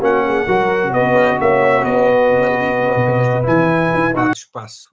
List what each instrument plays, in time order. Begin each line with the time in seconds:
0.00 tuba A#3, trombone C#4, horn F#4, trumpet F#5
0.27 horn G#4
0.46 tuba F#3, trombone F#4, horn A#4
0.93 tuba B3, horn B4, trumpet D#5
1.40 tuba A#3, horn C#5, trumpet E5
1.83 tuba B3, horn B4, trumpet D#5
2.95 tuba B2
3.43 tuba E3, trombone E4, trumpet G#5
3.94 tuba E4
4.13 tuba D#4, trombone F#4, trumpet F#5